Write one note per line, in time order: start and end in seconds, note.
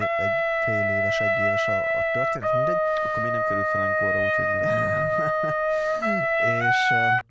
0.00 2.40 E5
2.42 6.01 D#5
6.01 6.61 E5
6.61 7.21 F#5